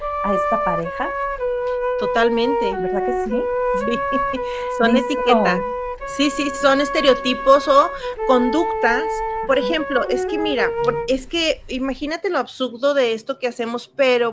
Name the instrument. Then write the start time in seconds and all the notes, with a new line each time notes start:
flute
0.00 D5
0.84 C#5
1.38 B4
2.18 A#4
2.71 F#4
3.29 B4
3.80 C#5
4.34 B4
6.00 C#5
8.00 B4
8.17 A4
9.48 B4
9.77 C#5
10.03 F#4
10.27 G#4
10.56 A#4